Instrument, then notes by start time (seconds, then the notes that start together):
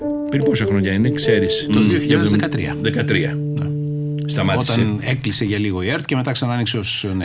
tuba
0.00 D4
0.39 A3
0.61 G3
0.79 F#3
1.01 D3
1.23 A3
1.59 D3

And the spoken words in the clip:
πριν πόσα χρόνια είναι ξέρεις; Το Μμ, 2013. 13 Ναι. Σταμάτησε Όταν έκλεισε για λίγο η ΕΡΤ και μετά ξανά άνοιξε ως ναι.